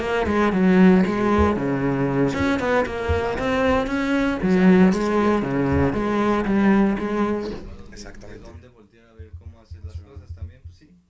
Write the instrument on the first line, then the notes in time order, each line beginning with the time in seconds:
cello
0.00 A#3
0.26 G#3
0.52 F#3
1.06 G#3
1.56 C#3
2.33 C#4
2.59 B3
2.86 A#3
3.38 C4
3.86 C#4
4.42 F#3
4.93 G#3
5.42 C#3
5.93 G#3
6.45 G3
6.99 G#3